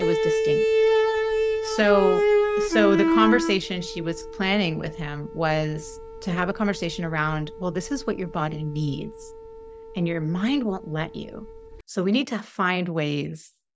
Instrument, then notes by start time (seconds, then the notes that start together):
violin
0.00 A4
1.83 G#4
2.70 E4
3.60 A4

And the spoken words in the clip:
It was distinct. So so the conversation she was planning with him was to have a conversation around, well, this is what your body needs, and your mind won't let you. So we need to find ways